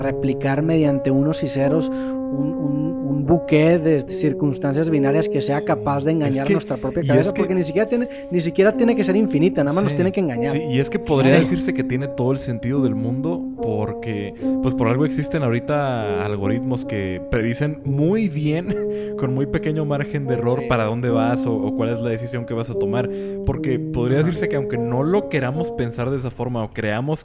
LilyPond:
\new Staff \with { instrumentName = "tuba" } { \time 4/4 \tempo 4 = 74 cis4 cis'4 c'2 | cis'4 fis4 gis2~ | gis8. cis'2 c'4 cis'16~ | cis'8. ais4 c'4 cis'4 c'16~ |
c'8. ais4 c'4 cis'4 gis16~ | gis16 c'8 cis'4~ cis'16 cis4 gis4~ | gis4 ais4 c'4 cis'4 | g4 dis4 gis8 ais8 cis'8 ais8 | }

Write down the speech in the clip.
replicar mediante unos y ceros un, un, un buque de circunstancias binarias que sea capaz de engañar que- nuestra propia cabeza, es que- porque ni siquiera tiene, ni siquiera tiene que ser infinita, nada más nos tiene que engañar. Sí, y es que podría decirse que tiene todo el sentido del mundo porque, pues por algo existen ahorita algoritmos que predicen muy bien, con muy pequeño margen de error, para dónde vas o, o cuál es la decisión que vas a tomar. Porque podría decirse que aunque no lo queramos pensar de esa forma o creamos